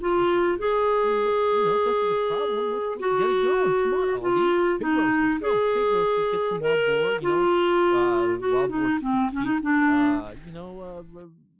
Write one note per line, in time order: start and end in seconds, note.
0.00 0.58 F4
0.58 2.98 G#4
2.99 4.19 F#4
4.21 4.79 F4
4.79 5.39 D#4
5.40 6.60 G#4
6.60 7.20 A#4
7.22 8.39 F4
8.39 8.69 F#4
8.69 8.99 D#4
9.00 9.30 C4
9.32 9.44 C#4
9.44 9.59 D#4
9.62 10.22 D4